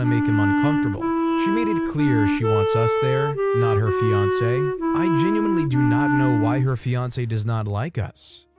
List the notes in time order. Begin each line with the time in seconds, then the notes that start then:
0.00 D4
0.97 E4
1.93 D4
2.40 A4
3.34 G4
3.82 F#4
4.77 E4
5.69 D4